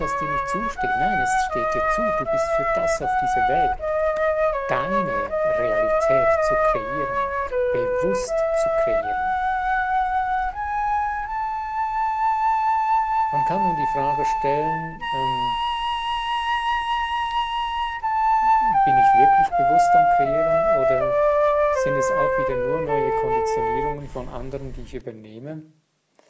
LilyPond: \new Staff \with { instrumentName = "flute" } { \time 4/4 \tempo 4 = 80 cis''4 fis''4 dis''4 e''4 | fis''4 dis''4 cis''4 dis''4 | e''8 dis''8 cis''4 b'4 e''4 | fis''2 gis''4 a''4~ |
a''1 | ais''1 | a''4 g''4 f''4 e''4 | d''4 c''4 b'8 a'4. | }